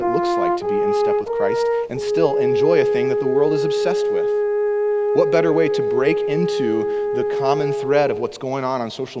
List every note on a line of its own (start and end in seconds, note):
0.00 0.61 F4
0.61 1.24 G#4
1.26 1.89 A#4
1.93 8.37 G#4